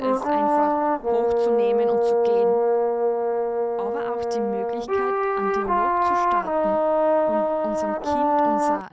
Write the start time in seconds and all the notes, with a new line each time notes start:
0.00 C4
0.24 D4
1.00 A#3
4.88 G4
5.67 F4
6.45 D#4
8.02 D4